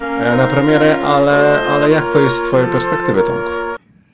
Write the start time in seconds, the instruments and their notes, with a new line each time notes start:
0.00 bassoon A#3, clarinet C#4, oboe A#4, flute F5
0.29 bassoon C4, clarinet D#4
0.63 bassoon C#4, clarinet F4
1.28 bassoon A3, clarinet F#4, oboe C5, flute D#5
1.60 clarinet F4
1.89 bassoon A#3, oboe A#4, flute C#5
2.52 bassoon F3, oboe A4, flute C5
3.13 bassoon A#3, oboe A#4, flute C#5